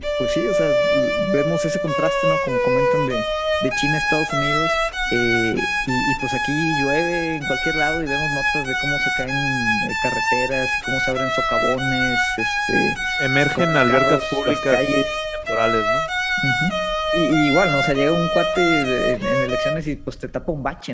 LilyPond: \new Staff \with { instrumentName = "violin" } { \time 4/4 \tempo 4 = 97 d''2. cis''4 | b'4 dis''4 gis''4 e''4 | fis''4 gis''8 a''8 gis''2 | fis''4 gis''4 fis''4 gis''4 |
a''4 gis''8 fis''8 e''4 fis''4 | gis''4 fis''4 e''4 dis''4~ | dis''4 e''4 fis''4 dis''4 | f''4 dis''4 f''8 dis''8 cis''8 dis''8 | }